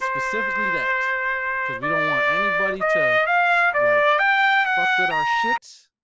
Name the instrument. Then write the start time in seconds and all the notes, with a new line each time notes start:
trumpet
0.00 C5
1.81 D5
2.80 D#5
3.26 F5
3.73 D5
4.19 G5
4.65 F#5
5.11 A#5